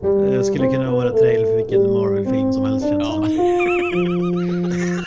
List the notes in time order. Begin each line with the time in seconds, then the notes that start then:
0.02 G3
0.59 C4
0.87 B3
1.12 A3
1.70 G3
2.25 C4
2.81 D4
3.08 D#4
3.37 F4
3.91 F3